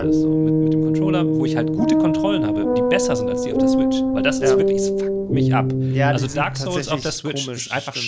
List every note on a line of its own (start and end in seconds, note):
0.00 1.76 D#3
1.78 2.63 D#4
2.63 3.51 B3
3.54 4.40 C4
4.40 5.29 G3
5.31 6.19 C3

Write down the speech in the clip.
ist. So, mit, mit dem Controller, wo ich halt gute Kontrollen habe, die besser sind als die auf der Switch. Weil das Ja. ist wirklich, es fuckt mich ab. Ja, also Dark Souls auf der Switch komisch, ist einfach stimmt.